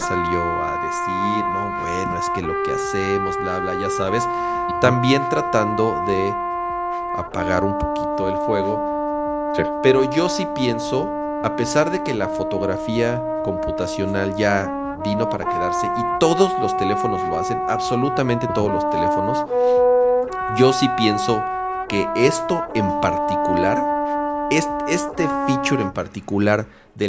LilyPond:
\new Staff \with { instrumentName = "trombone" } { \time 4/4 \tempo 4 = 74 f'2. g'4~ | g'4 f'2.~ | f'4 d'2.~ | d'2. dis'4~ |
dis'2 cis'8 dis'8 f'4 | fis'2~ fis'8 e'8 d'4 | b4 fis'2 e'4 | d'2. cis'4 | }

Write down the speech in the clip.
salió a decir, no, bueno, es que lo que hacemos, bla, bla, ya sabes, también tratando de apagar un poquito el fuego. Pero yo sí pienso, a pesar de que la fotografía computacional ya vino para quedarse y todos los teléfonos lo hacen, absolutamente todos los teléfonos. Yo sí pienso que esto en particular, este, feature en particular de